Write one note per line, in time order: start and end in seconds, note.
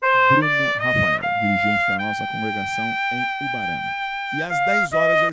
0.01 0.41 C5
0.41 0.79 D5
0.79 1.19 D#5
1.21 1.99 F5
1.99 4.49 G5
4.49 4.89 F5
4.91 5.29 D#5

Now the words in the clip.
Bruno Rafael, dirigente da nossa congregação em Ubarana. E às 10 horas eu